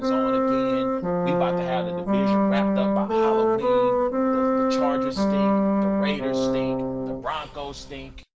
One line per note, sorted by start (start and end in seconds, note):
0.00 1.02 C4
1.02 2.05 F3
2.05 3.07 G3
3.07 3.59 A3
3.59 4.11 B3
4.11 5.14 C4
5.15 6.17 G3
6.17 7.20 C3